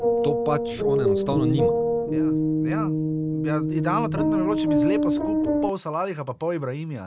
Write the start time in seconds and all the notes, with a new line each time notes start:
0.00 A#3
0.78 G#3
1.02 G3
1.31 D#3
1.58 A#3
2.07 D#3
4.16 D#4
4.66 D4
5.19 D#4
5.45 D4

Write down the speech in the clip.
To pač on enostavno nima. Ja, ja. Ja, idealno trenutno bi bilo, če bi zlepo skupaj pol Salaliha, pa pol Ibrahimija.